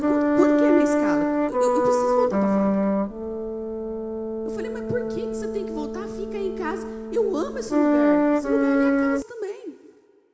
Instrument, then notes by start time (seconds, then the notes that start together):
bassoon
0.00 D4
1.51 B3
2.30 G3
3.07 A3
7.69 D4
8.42 C#4